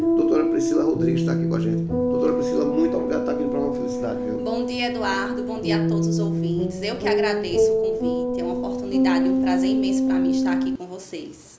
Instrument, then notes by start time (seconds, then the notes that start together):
tuba
0.00 E4
0.95 E3
1.89 B3
5.62 E3
6.56 F#3
7.00 G#3
7.53 A3
7.99 B3
8.91 C4